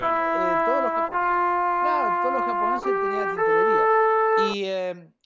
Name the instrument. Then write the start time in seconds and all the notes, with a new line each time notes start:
trombone
0.01 E4
1.12 F4
2.83 G4
3.37 A4